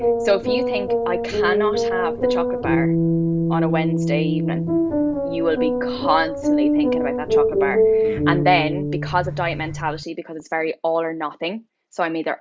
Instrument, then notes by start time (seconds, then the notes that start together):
tuba
0.00 A#3
0.44 B3
0.87 A#3
1.32 G#3
1.73 A#3
2.20 B3
2.64 E3
4.67 E4
4.90 D4
5.12 C#4
5.55 B3
6.01 C#4
6.42 D4
6.83 B3
7.28 A3
7.53 G3
7.73 A3
8.16 D3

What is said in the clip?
So if you think I cannot have the chocolate bar on a Wednesday evening, you will be constantly thinking about that chocolate bar. Mm. And then because of diet mentality, because it's very all or nothing, so I'm either